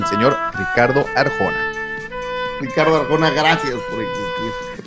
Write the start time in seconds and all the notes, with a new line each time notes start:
0.00 E4
0.52 F#4
0.78 G#4
1.04 A4
2.10 B4
2.65 C5
2.93 B4
3.44 A4
3.73 B4